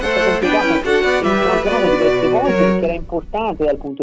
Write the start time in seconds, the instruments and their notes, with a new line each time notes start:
0.00 cello A3, viola A4, violin C5 F#5
0.41 cello B3, viola D4, violin B4 G5
0.60 cello C#4, viola E4
0.83 cello D4, viola F#4, violin A4 F#5
1.03 cello B3, violin D5
1.22 cello G3, viola G4, violin B4 E5
1.44 cello A3
1.62 cello B3, viola F#4, violin D5
2.04 cello B2
2.44 cello F#3, violin A#4 C#5